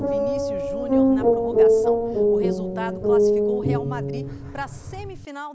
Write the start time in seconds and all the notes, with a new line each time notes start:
0.00 C#4
0.88 C4
1.22 A#3
1.54 A3
1.84 A#3
2.14 G#3
2.41 F#3
3.02 G#3
3.64 C#3